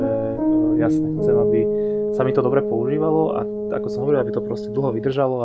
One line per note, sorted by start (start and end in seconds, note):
0.00 0.37 C#4
0.37 0.76 D#4
0.76 1.16 D#3
1.17 5.12 G#3